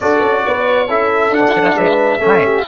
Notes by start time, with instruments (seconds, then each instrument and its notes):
0.00 tuba D4, trombone F#4, horn A4, trumpet D5
0.21 tuba C#4
0.45 tuba B3, horn B4
0.88 tuba C#4, trombone E4, horn A4, trumpet E5
1.30 tuba D4, trombone D4, trumpet F#5
1.74 tuba G#3, horn B4, trumpet E5
2.19 tuba A3, trombone C#4, horn A4
2.43 horn G4